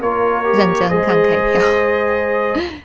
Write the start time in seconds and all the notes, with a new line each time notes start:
0.00 A#3 F4 A#4 C#5
0.43 G4
0.87 G#3 G#4 C5 D#5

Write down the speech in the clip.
认真看开票。